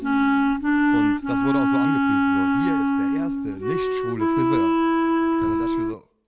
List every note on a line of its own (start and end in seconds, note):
0.00 0.59 C#4
0.60 1.19 D4
1.22 3.57 C#4
3.57 4.17 F#4
4.17 5.94 E4